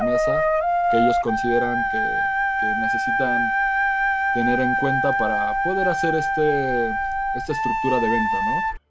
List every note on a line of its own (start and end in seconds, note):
0.00 0.61 D#5
0.61 1.23 F5
1.26 7.48 G5
7.48 8.73 A5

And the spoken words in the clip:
mesa que ellos consideran que, necesitan tener en cuenta para poder hacer este, esta estructura de venta, ¿no?